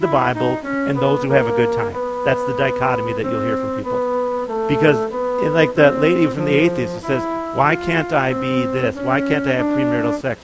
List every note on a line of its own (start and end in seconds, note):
0.00 0.32 E4
0.34 0.62 D#4
0.62 0.94 C#4
0.94 1.26 B3
1.28 1.91 A#3
1.92 3.20 B3
3.22 3.83 C4
3.83 4.47 B3
4.47 5.09 A3
5.09 5.73 B3
5.75 6.36 C4
6.36 7.00 F3
7.02 7.65 E4
7.65 8.28 F4
8.28 8.92 C4
8.94 9.56 C#4
9.56 10.20 D4